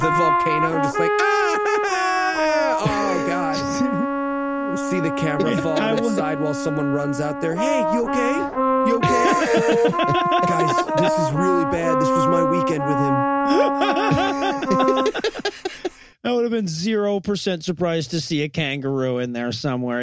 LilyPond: \new Staff \with { instrumentName = "trombone" } { \time 4/4 \tempo 4 = 127 f'4. cis'8 gis'2 | fis'4 dis'4 cis'2~ | cis'1~ | cis'1 |
dis'4 cis'4 c'4 f'4 | ais4 f'2 dis'4 | cis'4 c'2 cis'4~ | cis'2. c'4 | }